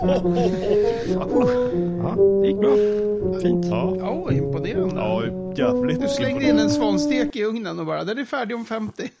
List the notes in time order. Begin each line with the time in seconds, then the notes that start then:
0.02 F#3
0.23 F3
0.43 F#3
0.64 G#3
0.83 A#3
1.07 F#3
1.31 B3
1.71 F3
2.16 G3
2.56 G#3
3.22 F#3
3.41 F3
3.81 F#3
4.29 C#3
4.73 F#3
5.58 B3
5.99 C#4
6.43 D4